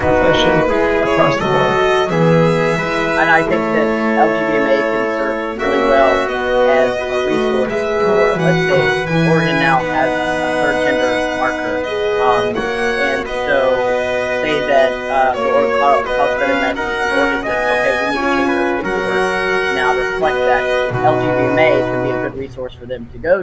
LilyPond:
<<
  \new Staff \with { instrumentName = "violin" } { \time 4/4 \tempo 4 = 86 b'4. cis''8 dis''4 e''4~ | e''4 cis''2. | e''4 dis''2 e''4 | fis''4 gis''4 fis''2~ |
fis''4 dis''4 fis''4 dis''4~ | dis''2 cis''4 dis''8 f''8 | fis''4 gis''2 fis''4~ | fis''4 dis''4 b'2 | }
  \new Staff \with { instrumentName = "trumpet" } { \time 4/4 fis'4 gis'4 a'4 gis'4 | b'4 a'2. | fis'2 b'2~ | b'1~ |
b'2 cis''4 b'4~ | b'2 cis''4 b'4 | ais'4 dis''4 cis''8 b'8 ais'4~ | ais'4 b'4 fis'2 | }
  \new Staff \with { instrumentName = "horn" } { \time 4/4 dis'4 e'4 fis'4 b4 | e'1 | cis'4 b4 fis'4 gis'4 | fis'4 e'4 dis'2~ |
dis'4 gis'4 fis'2~ | fis'1~ | fis'2 f'4 fis'4~ | fis'2 dis'2 | }
  \new Staff \with { instrumentName = "double bass" } { \time 4/4 b8 ais8 gis4 fis4 e4 | gis4 a2. | ais4 b4. a8 gis8 fis8 | e8 dis8 e4 b2~ |
b2 ais4 b4~ | b2 ais4 b8 cis'8 | dis'8 cis'8 b4 cis'4 fis4~ | fis4 b4 b,2 | }
>>